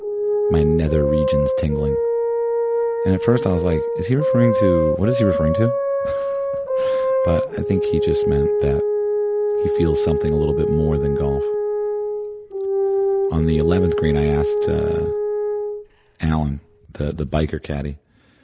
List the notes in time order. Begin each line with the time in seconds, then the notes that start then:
0.00 G#4
0.85 C5
1.68 A#4
4.17 C5
5.00 C#5
6.66 C5
7.50 G#4
12.50 G4
13.35 G#4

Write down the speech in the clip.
my nether regions tingling. And at first I was like, is he referring to, what is he referring to? but I think he just meant that he feels something a little bit more than golf. On the 11th green, I asked, uh, Alan, the, the biker caddy